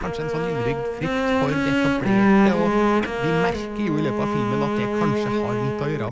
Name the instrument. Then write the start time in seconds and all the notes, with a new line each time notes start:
cello
0.02 A#3
1.02 C4
1.49 C#4
2.04 G3
2.52 G#3
3.05 A#3
3.53 G#3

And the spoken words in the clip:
kanskje en sånn innebygd frykt for det etablerte, og vi merker jo i løpet av filmen at det kanskje har litt å gjøre